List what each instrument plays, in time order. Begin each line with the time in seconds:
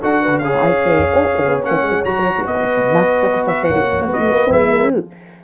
0.00 tuba D4, trombone F#4, horn A4, trumpet F#5
0.20 horn B4
0.38 tuba C#4, trombone G#4, horn C#5, trumpet F5
1.45 tuba B3
1.63 tuba A#3, trombone C#4, trumpet F#5
1.82 tuba G#3
2.04 tuba F#3, trombone F#4, trumpet A#5
2.45 tuba B3, horn B4, trumpet D#5
3.47 trumpet E5
3.64 tuba A#3, horn C#5, trumpet F#5
4.06 tuba B3, horn B4
4.12 trumpet D#5
4.30 tuba A#3
4.49 tuba G#3, trombone E4, trumpet E5
4.71 horn A#4